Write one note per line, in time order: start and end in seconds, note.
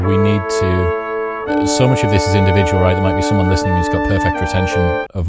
0.00 1.45 A3
0.00 1.45 E4
0.00 4.35 A4
0.00 1.46 C#5
1.45 5.06 D4
1.45 4.34 D4
1.45 3.63 F#5
3.63 4.34 A5
4.34 4.69 A#3
4.34 4.70 A#4
4.34 5.06 G5
4.69 5.05 A3
4.69 5.06 C5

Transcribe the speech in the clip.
we need to so much of this is individual, right? There might be someone listening who's got perfect retention of